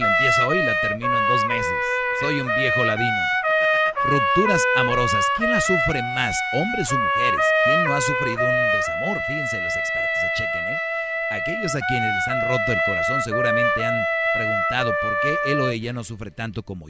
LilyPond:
\new Staff \with { instrumentName = "trumpet" } { \time 4/4 \tempo 4 = 122 e''4 dis''4 cis''4 b'4~ | b'4 dis''4 fis''4 dis''4 | cis''4 b'4 cis''4 dis''8 e''8 | fis''2 cis''4 dis''4 |
b'4 dis''4 e''2~ | e''1 | fis''4 e''2 d''4 | e''2 d''2 | }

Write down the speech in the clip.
la empiezo hoy y la termino en dos meses. Soy un viejo ladino. Rupturas amorosas. ¿Quién las sufre más, hombres o mujeres? ¿Quién no ha sufrido un desamor? Fíjense los expertos, chequen, ¿eh? Aquellos a quienes les han roto el corazón seguramente han preguntado por qué él o ella no sufre tanto como